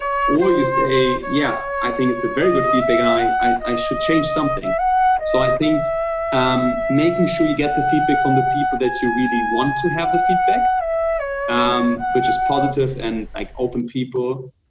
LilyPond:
\new Staff \with { instrumentName = "flute" } { \time 4/4 \tempo 4 = 150 cis''4 c''2 cis''4~ | cis''2 dis''4 e''4 | fis''4 dis''2~ dis''8 e''8 | fis''4 dis''4 e''2~ |
e''2. fis''4~ | fis''2 gis''2~ | gis''4 fis''2 e''4 | cis''2 fis''2 | }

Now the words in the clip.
Or you say, yeah, I think it's a very good feedback. I, I, I should change something. So I think um, making sure you get the feedback from the people that you really want to have the feedback, um, which is positive and like open people.